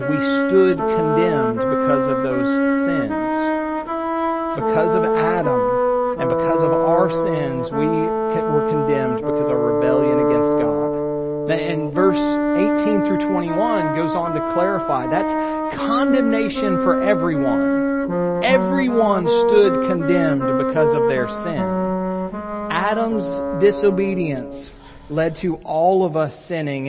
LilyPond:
\new Staff \with { instrumentName = "bassoon" } { \time 4/4 \tempo 4 = 78 cis'4 a4 c'4 cis'4 | dis'4 e'4 a4 b4 | e2 a2 | d2.~ d8 d'8~ |
d'4. dis'4 e'4 dis'8~ | dis'8 cis'4 c'4 cis'4 f8 | fis8 gis8 ais8 c'8 cis'8 c'8 ais8 gis8 | fis4 gis4 cis2 | }